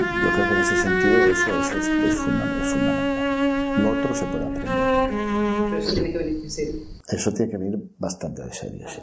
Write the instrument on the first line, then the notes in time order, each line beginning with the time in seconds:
cello
0.00 F4
0.86 F#4
1.30 F4
1.49 C#4
1.73 D#4
2.16 C#4
4.66 C4
5.09 G#3